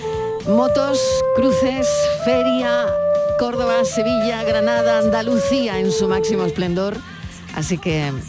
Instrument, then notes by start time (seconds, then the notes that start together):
horn
0.00 A4
0.45 D5
0.87 C5
1.75 D5
2.19 E5
2.61 D5
3.52 C5
3.91 E5
4.39 D5
5.23 C#5
5.70 A4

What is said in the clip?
Motos, cruces, feria, Córdoba, Sevilla, Granada, Andalucía en su máximo esplendor. Así que